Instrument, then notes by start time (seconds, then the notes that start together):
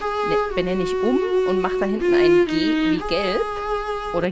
viola
0.00 G#4
0.50 F#4
2.00 F4
2.46 D#4
3.00 G#4